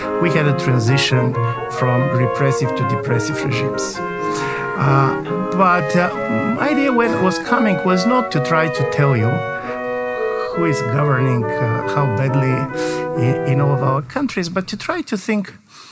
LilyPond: <<
  \new Staff \with { instrumentName = "trumpet" } { \time 4/4 \tempo 4 = 137 gis'2 ais'8 c''8 cis''4 | dis''4 cis''4 c''4 ais'4 | gis'8 ais'8 c''4 ais'2 | gis'4 dis''4 e''4 fis''4 |
gis''4 fis''4 e''4 dis''4~ | dis''8 e''8 fis''4 dis''2 | e''4 cis''4 d''4 b'4 | a'4 b'4 g'4 fis'4 | }
  \new Staff \with { instrumentName = "horn" } { \time 4/4 dis'4 f'4. a'8 ais'8 a'16 ais'16 | c''4. ais'4 gis'4 g'8 | dis'4 gis'2 g'4 | dis'4 c''4 cis''4 b'4~ |
b'4 cis''2 b'4~ | b'4 cis''4 b'2~ | b'4 a'2 g'4 | fis'8 e'8 fis'4 e'4. dis'8 | }
  \new Staff \with { instrumentName = "trombone" } { \time 4/4 c'2 cis'8 dis'8 f'8 fis'8~ | fis'8 f'4. dis'8 f'8 ais8 dis'16 cis'16 | c'4 f'2 dis'8 cis'8 | c'4 gis'2 fis'4 |
e'4 cis'4 fis'2 | gis'4 fis'2. | e'2 d'2 | dis'8 e'8 b2. | }
  \new Staff \with { instrumentName = "tuba" } { \time 4/4 gis8 g8 f8 dis8 cis8 c8 ais,8 ais8~ | ais8 f8 ais4 c'8 cis'8 dis'4 | gis8 g8 f8 dis8 cis4 dis4 | gis2 cis'4 dis'4 |
e'4 ais2 b4 | ais8 gis8 ais4 b4~ b16 a8. | gis4 a8 g8 fis4 g4 | c'4 dis4 e4 b,4 | }
>>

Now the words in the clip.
we had a transition from repressive to depressive regimes. Uh, but uh, my idea when it was coming was not to try to tell you who is governing how badly in, in all of our countries, but to try to think